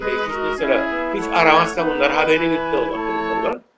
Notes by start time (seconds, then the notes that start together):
0.00 G#3 G#4 B4 D#5
0.29 F#4 A#4
0.56 C#4 E4 G#4 E5
0.89 B3
1.15 A3 C#5 F#5
1.74 B3 D#4 B4
2.33 E3 E4 G#5
2.92 A3 C#5 A5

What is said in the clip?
meclis mesela hiç aramazsa bunlar haberi bile olmaz bunlardan.